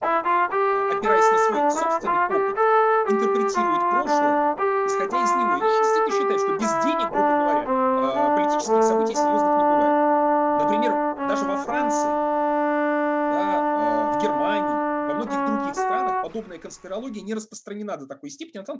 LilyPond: \new Staff \with { instrumentName = "trombone" } { \time 4/4 \tempo 4 = 118 e'8 f'8 g'4 a'4 d'8 e'8 | f'8 g'8 a'4 g'4 f'4 | d'4 g'4 f'4 a'4 | g'4 e'4 d'4 c'4 |
d'4 a4 d'2~ | d'2 cis'4 d'4~ | d'1~ | d'2 cis'4 fis'4 | }